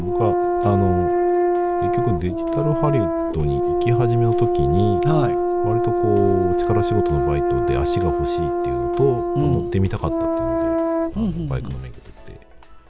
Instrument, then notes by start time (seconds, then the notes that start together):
horn
0.00 F4
2.26 E4
3.37 F4
10.01 E4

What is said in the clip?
僕は、あの、結局デジタルハリウッドに行き始めの時に、はい。割とこう、力仕事のバイトで足が欲しいっていうのと、うん乗ってみたかったっていうので、あのうんうんうんバイクの免許取って、